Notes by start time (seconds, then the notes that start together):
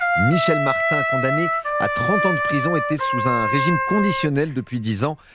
0.00 F5
0.32 E5
1.64 D5
2.99 C5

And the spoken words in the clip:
Michel Martin, condamné à 30 ans de prison, était sous un régime conditionnel depuis 10 ans.